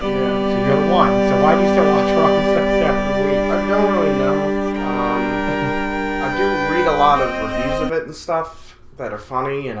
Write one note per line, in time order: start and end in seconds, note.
0.00 7.12 G3
0.00 3.17 B3
0.00 4.74 G4
0.00 4.74 D5
3.19 7.12 D4
4.74 6.32 A#4
4.74 7.89 G5
6.32 7.11 B4
7.12 7.89 C4
7.12 7.89 D#5